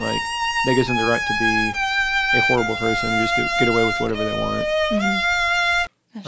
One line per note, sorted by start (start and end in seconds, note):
0.00 0.87 A#5
0.87 1.74 G#5
1.74 2.57 G5
2.57 4.09 F5
4.14 4.99 D#5
4.99 5.86 F5